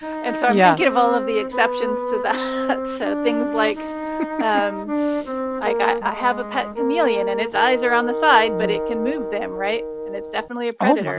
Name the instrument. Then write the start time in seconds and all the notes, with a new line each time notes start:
bassoon
0.01 D#4
0.77 C4
1.50 B3
2.25 C4
3.01 D4
3.74 D#4
4.86 D4
5.25 C4
5.63 A#3
6.00 G#3
6.75 A#3
7.51 D#3